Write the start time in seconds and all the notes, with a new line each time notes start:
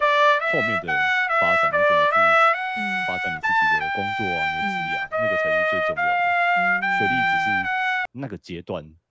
0.00 D5
0.40 E5
0.87 F#5
1.28 E5
1.72 D5
2.11 E5
2.54 F#5
3.42 A5
3.80 G5
5.11 D#5
5.96 F5
6.81 G5
7.64 F#5